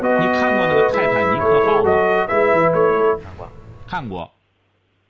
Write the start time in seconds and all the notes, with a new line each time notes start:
0.00 B3 F#4 B4 D#5
0.70 A3
0.91 G#3 E4 E5
1.38 A3 A4 C#5
1.62 G#3
1.83 F#3 F#4 D#5
2.27 G#3 E4 B4 E5
2.52 E3
2.73 A3 C#5
2.95 A4